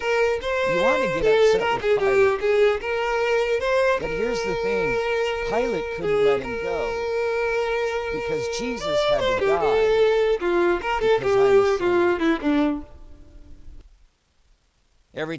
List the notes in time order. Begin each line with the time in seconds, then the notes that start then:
0.00 A#4
0.41 C5
1.21 A4
1.59 A#4
1.81 G#4
1.99 G4
2.40 G#4
2.80 A#4
3.59 C5
4.01 A#4
6.01 G#4
6.43 A#4
8.80 D5
9.20 C5
9.39 G4
9.60 A4
10.40 F4
10.81 A#4
11.01 A4
11.23 G4
11.80 F4
12.19 E4
12.41 D4